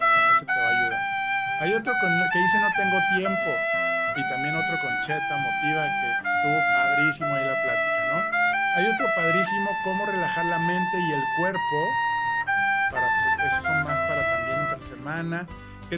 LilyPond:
\new Staff \with { instrumentName = "trumpet" } { \time 4/4 \tempo 4 = 130 e''4 fis''4 g''2 | fis''4 a''4 g''4 e''4~ | e''4 fis''2 g''4~ | g''4. f''2 e''8~ |
e''2 f''8 g''4 e''8~ | e''8 a''2.~ a''8~ | a''4 ais''2 g''4 | a''4 g''8 f''8 e''2 | }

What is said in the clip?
Bueno, ese te va a ayudar. Hay otro que dice no tengo tiempo. Y también otro con Cheta Motiva, que estuvo padrísimo ahí la plática, ¿no? Hay otro padrísimo, cómo relajar la mente y el cuerpo. Para, pues, esos son más para también entre semana. Que